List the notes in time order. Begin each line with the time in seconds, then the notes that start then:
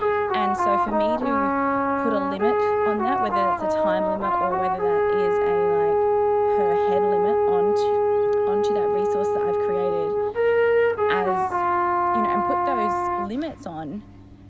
0.00 G#4
0.29 F#4
0.57 F4
0.90 D#4
1.21 C#4
2.38 G#4
2.98 F#4
3.30 F4
3.59 D#4
4.21 F4
4.50 F#4
4.79 G#4
10.34 A#4
10.97 G#4
11.26 F#4
11.51 F4